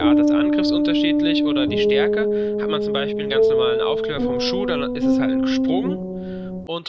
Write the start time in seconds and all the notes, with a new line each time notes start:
0.00 D4
1.67 G#3
3.31 A3
4.17 B3
5.00 C4
5.82 F#3